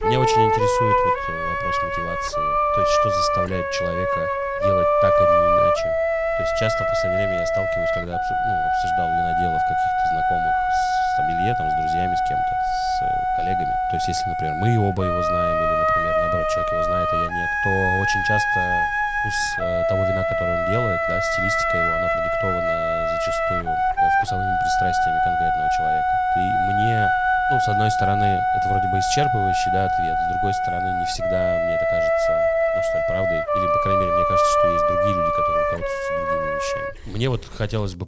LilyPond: \new Staff \with { instrumentName = "flute" } { \time 4/4 \tempo 4 = 52 a'8 b'8 cis''4 d''4 cis''4 | d''4 e''2 fis''4~ | fis''1~ | fis''4 dis''2 gis''4~ |
gis''4 e''2.~ | e''8 fis''16 g''16 fis''2.~ | fis''2. e''4~ | e''4 d''2 cis''4 | }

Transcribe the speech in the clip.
Меня очень интересует вот э, вопрос мотивации. То есть, что заставляет человека делать так, а не иначе. То есть часто в последнее время я сталкиваюсь, когда ну, обсуждал виноделов каких-то знакомых с сомелье, там, с друзьями, с кем-то, с э, коллегами. То есть если, например, мы оба его знаем, или, например, наоборот, человек его знает, а я нет, то очень часто вкус э, того вина, который он делает, да, стилистика его, она продиктована зачастую э, вкусовыми пристрастиями конкретного человека. И мне ну, с одной стороны, это вроде бы исчерпывающий, да, ответ. С другой стороны, не всегда мне это кажется, ну, что ли, правдой. Или, по крайней мере, мне кажется, что есть другие люди, которые руководствуются другими вещами. Мне вот хотелось бы